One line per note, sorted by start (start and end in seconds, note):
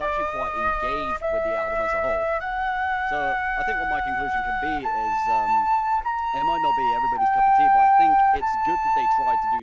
0.00 1.19 D#5
1.21 2.39 E5
2.39 4.79 F#5
4.82 6.02 A5
6.03 7.17 A#5
7.17 8.37 G5
8.40 9.59 A5